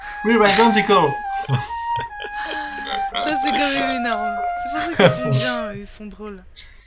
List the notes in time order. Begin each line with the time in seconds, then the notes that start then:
0.00 G#5
0.44 G5
0.84 G#5
1.24 G5
1.46 G#5
1.67 A#5
2.08 G#5
2.90 G5
3.12 F5
3.30 G5
3.73 F5
4.94 D#5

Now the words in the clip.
Oui, bah, identical. Ça c'est quand même énorme. C'est pour ça qu'ils sont bien, ils sont drôles.